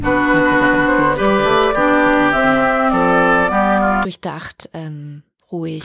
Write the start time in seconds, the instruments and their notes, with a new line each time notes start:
0.01 bassoon B3, clarinet D4, oboe F#4, flute B4
0.86 flute C5
1.16 bassoon G3, clarinet G4, oboe B4, flute D5
1.43 bassoon A3
1.74 bassoon B3, clarinet D4, oboe G4
2.32 clarinet C4, bassoon C4, flute E5
2.89 bassoon F3, oboe A4, flute D5
3.47 bassoon G3, clarinet B3, oboe G4
3.81 oboe F4